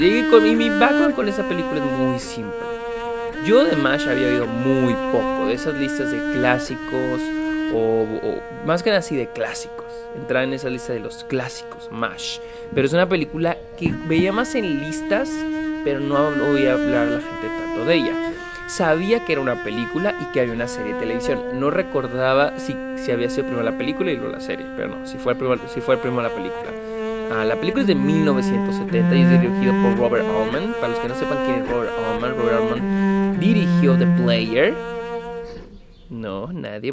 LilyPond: \new Staff \with { instrumentName = "cello" } { \time 4/4 \tempo 4 = 54 dis'8 d'8 c'4 ais4 dis'8 d'8 | c'4 d'4 dis'4 ais4~ | ais1~ | ais8 dis'2 d'4 e'8~ |
e'8 f'2 b4 c'8~ | c'2. ais4 | a4 g4 f8 g8 a8 ais8 | c'8 ais8 a8 g8 f4 ais4 | }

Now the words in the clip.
Y, mi background con esa película es muy simple. Yo de MASH había oído muy poco, de esas listas de clásicos o, más que nada así de clásicos. Entrar en esa lista de los clásicos, MASH. Pero es una película que veía más en listas, pero no voy a hablar a la gente tanto de ella. Sabía que era una película y que había una serie de televisión. No recordaba si, había sido primero la película y luego la serie, pero no, si fue, primero, si fue primero la película. Ah, la película es de 1970 y es dirigido por Robert Altman. Para los que no sepan quién es Robert Altman, Robert Altman dirigió The Player, no, nadie.